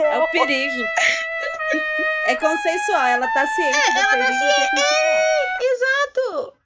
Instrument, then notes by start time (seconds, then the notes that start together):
trumpet
0.03 E5
1.58 D#5
2.40 G#5
3.22 A5
4.00 G5
4.80 F#5